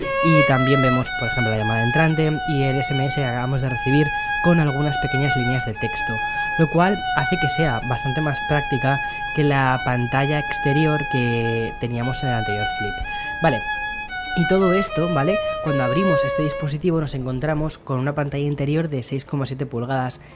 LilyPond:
\new Staff \with { instrumentName = "violin" } { \time 4/4 \tempo 4 = 115 cis''4 e''4 fis''4 gis''4 | fis''2. gis''4~ | gis''4 fis''2 gis''4~ | gis''4 fis''2 gis''4~ |
gis''2~ gis''8 fis''8 gis''4~ | gis''2. fis''4~ | fis''4 gis''2 fis''4 | e''8 dis''4. cis''2 | }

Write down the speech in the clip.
Y también vemos, por ejemplo, la llamada entrante y el SMS que acabamos de recibir con algunas pequeñas líneas de texto, lo cual hace que sea bastante más práctica que la pantalla exterior que teníamos en el anterior flip. Vale, y todo esto, ¿vale? Cuando abrimos este dispositivo nos encontramos con una pantalla interior de 6,7 pulgadas